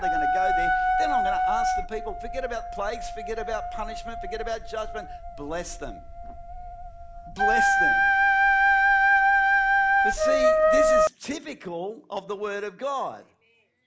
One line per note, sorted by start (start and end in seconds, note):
0.00 1.84 F#5
1.84 7.37 F5
7.37 10.14 G5
10.17 11.07 D#5